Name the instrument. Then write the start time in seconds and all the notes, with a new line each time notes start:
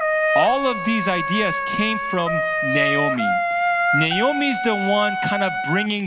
trumpet
0.00 D#5
0.46 C#5
2.25 D#5
3.17 F5
4.09 F#5